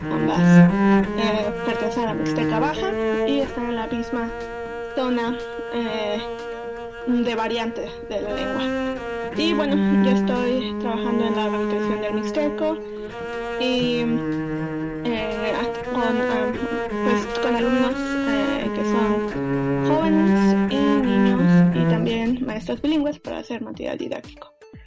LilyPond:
\new Staff \with { instrumentName = "cello" } { \time 4/4 \tempo 4 = 87 dis8 f8 g8 gis8 ais4 dis4 | a4 ais2.~ | ais1 | c'4 ais8 gis8 g4 gis4~ |
gis2. ais4 | dis2 ais4 b4 | ais8 gis8 ais8 c'8 cis'4 gis4 | cis4 g4 gis8 g8 f8 e8 | }